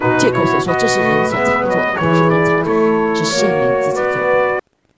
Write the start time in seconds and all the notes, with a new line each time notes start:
0.00 B2 D#4 F#4 B4
0.32 E4 C#5
0.63 B3 F#4 B4 D#5
0.98 A3
1.31 G#3 B3 E5
1.63 F#3 D#5
1.97 E3 E4 G#4 C#5
2.30 D5
2.64 A3 A4 C#5
3.29 A#3 F#4 C#5
3.94 B3 B4 D5